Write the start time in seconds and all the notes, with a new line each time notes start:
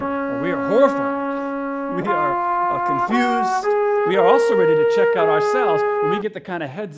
0.00 C#4
2.05 F4
3.11 F#4
3.63 G#4
4.14 A#4
5.17 G#4